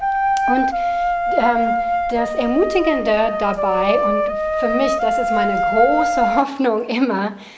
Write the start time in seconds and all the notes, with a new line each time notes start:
0.00 G5
0.71 F5
2.14 D#5
3.56 D5
4.27 D#5
4.99 F5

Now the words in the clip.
Und das Ermutigende dabei, und für mich, das ist meine große Hoffnung immer,